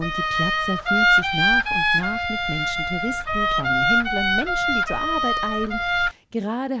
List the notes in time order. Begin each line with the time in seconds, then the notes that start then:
0.00 D#5
0.85 F5
1.22 G5
1.65 G#5
2.02 F5
3.25 D#5
3.63 F5
4.04 F#5
4.45 F5
4.86 D#5
5.70 F5